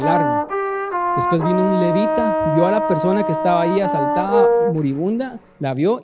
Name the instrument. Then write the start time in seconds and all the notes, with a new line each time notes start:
trombone
0.00 D4
0.49 G4
0.91 F4
1.42 D#4
3.81 D4
4.28 A#3